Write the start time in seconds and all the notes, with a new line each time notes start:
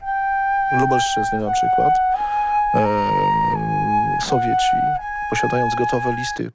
0.00 G5
1.43 F#5
2.14 G#5
2.84 A#5
3.54 G#5
4.27 F#5
4.97 G#5